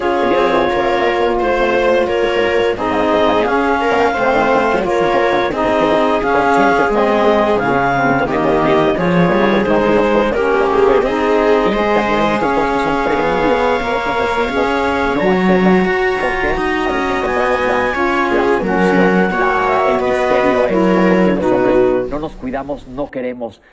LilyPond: <<
  \new Staff \with { instrumentName = "clarinet" } { \time 4/4 \tempo 4 = 87 cis''2 c''4 cis''4 | dis''4 f''2 cis''4 | dis''4 f''4 dis''4 f''4 | dis''4 cis''4 c''4 ais'8 gis'8 |
dis''2 f''2~ | f''2 ais''2~ | ais''4 gis''2 fis''4~ | fis''8 e''8 dis''4 cis''4 b'4 | }
  \new Staff \with { instrumentName = "viola" } { \time 4/4 gis'4 ais'4 c''4 ais'4 | gis'4. ais'8 c''4 ais'4 | gis'1 | g'4 gis'2 g'4 |
gis'4 c''4 cis''2~ | cis''1 | dis''2 cis''8 gis'8 ais'4 | cis''4 b'4 ais'4 fis'4 | }
  \new Staff \with { instrumentName = "saxophone" } { \time 4/4 f'1 | dis'4 cis'4 c'4 f'4 | dis'4 cis'4 c'4 cis'8 c'8 | ais4 f'4 dis'4 cis'4 |
dis'4 gis'2. | ais'4 gis'4 fis'2~ | fis'2 f'4 cis'4 | fis'2 e'4 dis'4 | }
  \new Staff \with { instrumentName = "cello" } { \time 4/4 cis'8 c'8 ais4 a4 ais4 | c'4 cis'4 a4 ais4 | c'4 cis'4 gis4 cis4 | dis4 f8 g8 gis4 ais4 |
c'4 gis4 cis'4 b4 | ais4 cis'4 fis4 fis'8 f'8 | dis'8 cis'8 b4 cis'4 fis4 | ais4 b4 fis4 b,4 | }
>>